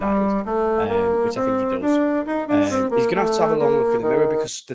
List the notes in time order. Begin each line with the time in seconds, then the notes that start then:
0.00 G3
0.45 A3
0.88 A#3
1.35 C4
1.81 D4
2.26 D#4
2.47 D4
2.70 C4
2.90 A#3
3.14 A3
3.58 A#3
4.01 D#3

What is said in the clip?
That is, um, which I think he does. Um, he's going to have to have a long look in the mirror because the